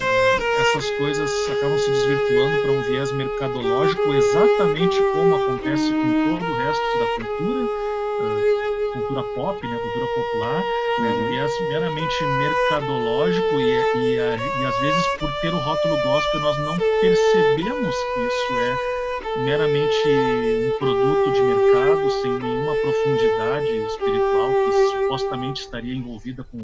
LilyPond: \new Staff \with { instrumentName = "violin" } { \time 4/4 \tempo 4 = 75 c''8 ais'8 gis'2.~ | gis'8 g'8 gis'4 g'4 dis'4 | ais'4 gis'2. | ais'2. b'4 |
a'2 cis''4 d''4~ | d''4 a'4 b'2 | a'2 g'2 | a'2 g'2 | }